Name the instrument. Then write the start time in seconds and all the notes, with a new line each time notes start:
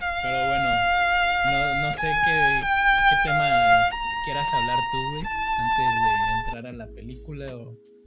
violin
0.00 F5
1.97 G#5
2.61 G5
3.27 F5
3.91 A#5
5.24 A5